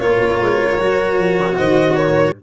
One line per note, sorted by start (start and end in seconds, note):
0.00 0.40 A#3
0.00 0.79 F4
0.00 1.56 A#4
0.00 1.56 C#5
0.40 0.79 G#3
0.79 1.17 F#3
0.79 2.32 F#4
1.17 1.56 F3
1.57 2.32 D#3
1.57 1.94 C5
1.57 1.95 D#5
1.94 2.32 A#4
1.94 2.32 C#5